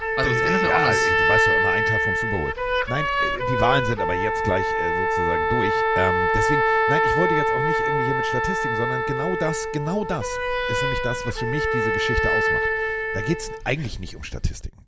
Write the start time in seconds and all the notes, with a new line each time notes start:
0.00 A4
2.56 B4
2.86 C#5
3.39 B4
3.96 A4
10.19 B4
11.35 A4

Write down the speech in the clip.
Also das NFL ja, anders. Du weißt doch immer einen Tag vom Super Bowl. Nein, äh, die Wahlen sind aber jetzt gleich äh, sozusagen durch. Ähm, deswegen, nein, ich wollte jetzt auch nicht irgendwie hier mit Statistiken, sondern genau das, genau das ist nämlich das, was für mich diese Geschichte ausmacht. Da geht es eigentlich nicht um Statistiken.